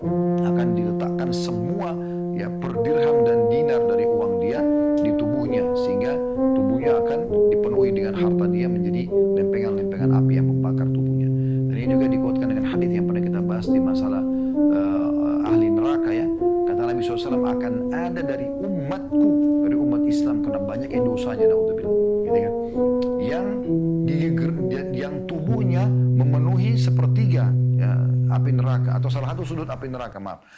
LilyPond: \new Staff \with { instrumentName = "tuba" } { \time 4/4 \tempo 4 = 66 f2. ais4~ | ais4 d'4 b4 c'8 ais8 | gis8 g8 f4 g4 c4~ | c4 c'4 f4 c'4 |
d'4 e'4 f'4 b4 | cis'4 d'4. cis'8 b8 a8 | gis8 ais8 b4 e4 fis4 | b,1 | }